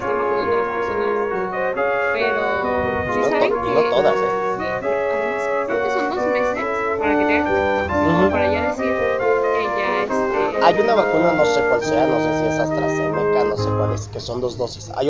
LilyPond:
<<
  \new Staff \with { instrumentName = "trumpet" } { \time 4/4 \tempo 4 = 137 cis''2.~ cis''8 dis''8 | f''4 fis''4 dis''2 | cis''2~ cis''8 dis''8 e''4~ | e''4 fis''4 d''4 e''4 |
fis''4 g''4 a''4 g''8 f''8 | dis''4 f''8 dis''8 d''4 c''4 | dis''4 f''2 g''4~ | g''4 dis''4 c''4 gis'4 | }
  \new Staff \with { instrumentName = "horn" } { \time 4/4 gis'4 ais'2~ ais'8 c''8 | cis''2 b'8 ais'8 gis'4 | ais'2~ ais'8 c''8 cis''4~ | cis''2 b'4 a'4~ |
a'4 b'4 d''2 | c''2 ais'8 gis'8 g'4 | c''8 ais'8 c''4 ais'2~ | ais'4 g'4 gis'4 dis'4 | }
  \new Staff \with { instrumentName = "trombone" } { \time 4/4 f'2. fis'4 | gis'4 fis'2 f'8 dis'8 | f'4 fis'2 gis'4~ | gis'4 fis'2 e'4 |
d'2 f'4 d'4 | g'4 f'2 dis'8 d'8 | c'16 d'16 dis'4. d'4 dis'4~ | dis'2. c'4 | }
  \new Staff \with { instrumentName = "tuba" } { \time 4/4 cis'4 ais4 gis4 fis4 | cis'4 ais4 b2 | ais4 fis2 cis'4~ | cis'4 ais4 b4 cis'4 |
d'4 g4 d'4 b4 | c'8 ais8 a4 ais8 b8 c'8 ais8 | gis8 g8 gis8 f8 ais4 dis4~ | dis2 gis4 gis,4 | }
>>